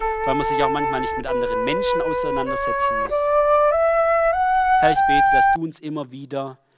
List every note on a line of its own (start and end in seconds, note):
0.00 1.23 A4
1.26 2.46 B4
2.46 3.08 C#5
3.10 3.71 D5
3.71 4.32 E5
4.32 4.94 F#5
4.94 5.56 G5